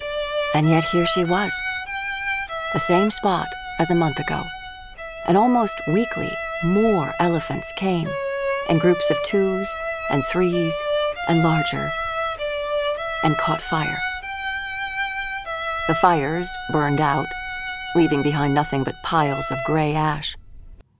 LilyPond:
\new Staff \with { instrumentName = "violin" } { \time 4/4 \tempo 4 = 97 d''4 e''4 fis''4 g''4 | e''4 fis''2. | e''1~ | e''4 cis''4 d''4 e''4~ |
e''4 d''4 f''4 e''4 | d''4 e''4 fis''4 g''4~ | g''4 e''4 fis''2~ | fis''2. e''4 | }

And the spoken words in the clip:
And yet here she was. The same spot as a month ago. And almost weekly, more elephants came, in groups of twos and threes and larger, and caught fire. The fires burned out, leaving behind nothing but piles of gray ash.